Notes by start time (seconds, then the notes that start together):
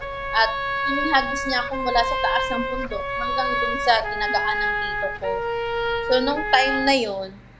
0.00 C#5
1.72 C5
2.90 C#5
4.03 G#4
5.22 A#4
6.35 G#4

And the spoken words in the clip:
at inihagis niya ako mula sa taas ng bundok hanggang dun sa tinagaan ng tito ko. So, nung time na yun,